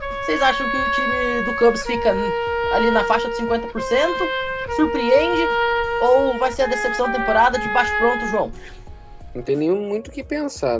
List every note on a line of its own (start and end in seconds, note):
0.00 1.85 C#5
1.85 3.72 A#4
3.76 4.67 C5
4.67 6.55 A#4
6.59 7.02 G#4
7.02 7.49 G4
7.52 8.46 G#4